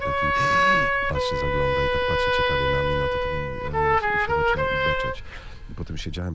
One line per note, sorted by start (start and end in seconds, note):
0.00 1.14 C#5
1.14 3.71 B4
3.72 4.01 A4
4.01 4.28 G#4
4.28 4.56 A#4
4.57 5.14 C5